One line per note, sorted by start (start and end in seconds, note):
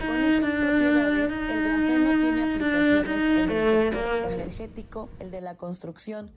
0.00 0.42 D#4
0.42 1.29 D4
1.29 2.60 D#4
2.60 3.04 D4
3.06 3.48 D#4
3.48 3.92 A3
3.94 4.37 A#3